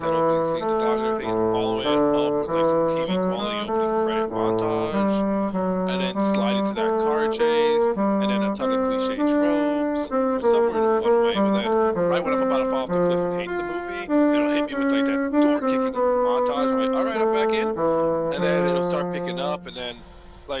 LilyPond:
\new Staff \with { instrumentName = "bassoon" } { \time 4/4 \tempo 4 = 98 e4 a4 a,4 d4 | e4 fis8 gis8 a4 a,4 | g4 fis4 g4 a4 | ais4 g4 c'4 d'4~ |
d'8 c'8 ais8 a8 ais8 g8 a8 f8 | c'4 f4 f'4 d'4 | cis'4 d'8 c'8 b4 c'4 | a4 e4 f2 | }